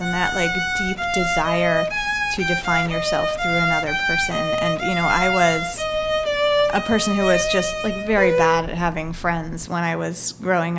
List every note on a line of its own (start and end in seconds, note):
0.00 0.96 F#5
0.97 1.43 F5
1.43 1.90 D#5
1.90 2.38 G#5
2.39 2.63 G5
2.63 2.87 F5
2.90 3.38 D#5
3.38 3.86 F5
3.86 4.31 G5
4.31 4.78 D#5
4.78 5.74 F5
5.77 6.25 D#5
6.25 6.71 D5
6.71 8.15 D#5
8.16 8.64 B4